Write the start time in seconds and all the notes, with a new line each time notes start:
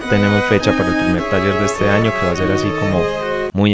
0.00 B3 B4 D#5 F#5
0.58 C4 D#4 G#5
1.16 C#4 G#4 C#5 E5
1.75 F#3 A4 D#5
2.04 G#4 E5
2.33 D#3 F#4 D#5
2.63 A4
2.91 G#3 G#4 C5
3.21 F#4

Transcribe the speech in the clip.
tenemos fecha para el primer taller de este año que va a ser así como muy